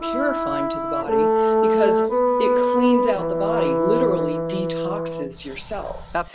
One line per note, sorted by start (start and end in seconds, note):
0.00 1.05 E4
1.06 2.08 A3
2.08 3.13 B3
3.16 5.27 E3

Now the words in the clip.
purifying to the body because it cleans out the body, literally detoxes your cells. That's